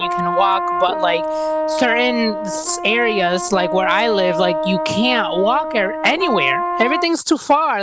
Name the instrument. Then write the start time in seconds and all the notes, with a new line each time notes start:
trombone
0.00 F4
0.90 D#4
2.65 F4
3.51 D#4
6.19 F4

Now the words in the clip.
you can walk, but like certain areas, like where I live, like you can't walk er- anywhere. Everything's too far.